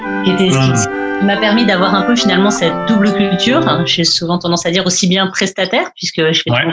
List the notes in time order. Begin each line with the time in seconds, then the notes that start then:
0.00 G3 D4 B4 G5
0.25 F5
0.45 C4 G4 E5
0.68 F5
0.87 B3 D4 G5
1.31 A3 E4 C5
1.52 G3 B4
1.73 A3 D4 C5 F5
1.95 B3 D5
2.14 C4 G4 E5
2.38 F5
2.61 F3 A4 D5
2.84 B3
2.94 A3
3.02 G3 B3 G4
3.46 C3 E4 C5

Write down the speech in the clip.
qui était hmm qui m'a permis d'avoir un peu finalement cette double culture. J'ai souvent tendance à dire aussi bien prestataire, puisque je fais ouais.